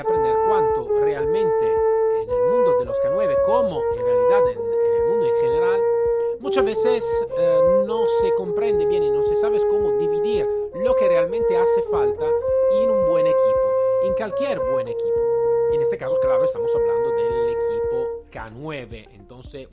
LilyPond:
\new Staff \with { instrumentName = "horn" } { \time 4/4 \tempo 4 = 105 a'4. gis'8 a'2 | b'4 cis''4. ais'8 b'4 | ais'2.~ ais'16 g'8 a'16~ | a'16 ais'8 c''4 ais'4 gis'4~ gis'16~ |
gis'2~ gis'8. c''4 ais'16~ | ais'8. gis'8 ais'8 c''2~ c''16~ | c''4 cis''8 c''8 ais'2 | c''4 ais'2. | }